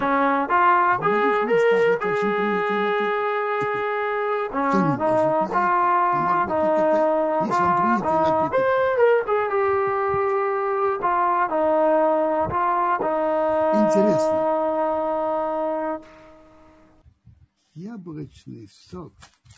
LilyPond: \new Staff \with { instrumentName = "trombone" } { \time 4/4 \tempo 4 = 120 cis'4 f'4 gis'4 ais'4 | gis'1~ | gis'4 cis'4 dis'4 f'4~ | f'4 dis'2 f'4 |
dis'4 c''4 ais'8 gis'8 g'4~ | g'2 f'4 dis'4~ | dis'4 f'4 dis'2~ | dis'1 | }